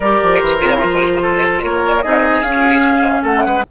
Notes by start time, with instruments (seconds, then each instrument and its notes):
0.00 bassoon G3, clarinet G4, oboe A#4, flute D5
0.22 bassoon F3
0.39 bassoon E3, flute C5
0.59 bassoon C3, clarinet F4
0.72 clarinet E4
0.80 bassoon F3, clarinet F4
1.22 oboe A4
1.63 bassoon A#3, oboe A#4, flute C#5
2.02 bassoon C4, clarinet D#4, oboe G#4, flute D#5
2.42 bassoon C#4, clarinet C#4, flute F5
3.22 bassoon A3, oboe A4, flute F#5
3.45 bassoon G#3, oboe B4